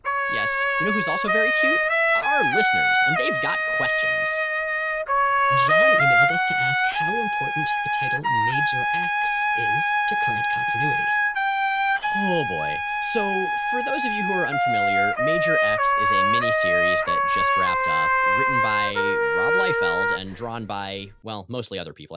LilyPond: \new Staff \with { instrumentName = "trumpet" } { \time 4/4 \tempo 4 = 95 cis''2 dis''4 e''8 gis''8 | fis''4 dis''2. | cis''4 dis''8 f''8 fis''4 gis''4~ | gis''4 ais''8 gis''2~ gis''8~ |
gis''2 g''4 gis''4~ | gis''2. f''4 | dis''4 cis''4 dis''4 cis''4 | c''2 ais'2 | }